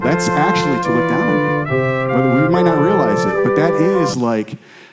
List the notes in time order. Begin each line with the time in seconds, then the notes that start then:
0.00 F3 F4 A4 C5
0.82 E3 B4 D5
1.24 D3
1.65 C3 G4 C5 E5
2.08 F5
2.49 F3 A4 D5
3.30 G3 G4 B4
3.92 F4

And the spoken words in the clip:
That's actually to look down on people. Whether we might not realize it, but that is like,